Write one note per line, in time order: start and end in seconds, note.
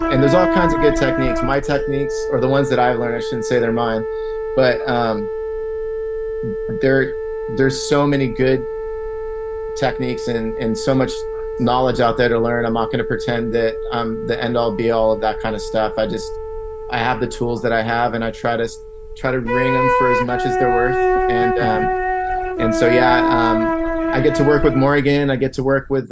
0.00 1.53 E4
1.55 19.46 A4
19.46 20.24 B4
20.26 22.55 F#4
22.55 24.89 E4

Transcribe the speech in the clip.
and there's all kinds of good techniques. My techniques, or the ones that I've learned, I shouldn't say they're mine, but um, there there's so many good techniques and and so much knowledge out there to learn. I'm not going to pretend that I'm the end all be all of that kind of stuff. I just I have the tools that I have, and I try to try to ring them for as much as they're worth. And um, and so yeah, um, I get to work with Morgan. I get to work with